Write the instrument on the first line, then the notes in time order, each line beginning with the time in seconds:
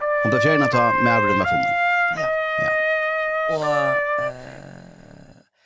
trumpet
0.00 D5
0.72 C5
1.44 F5
2.16 D#5
3.61 D5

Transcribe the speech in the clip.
Hun ble fjerne ta med avren med funnet. Ja. Ja. Og uh,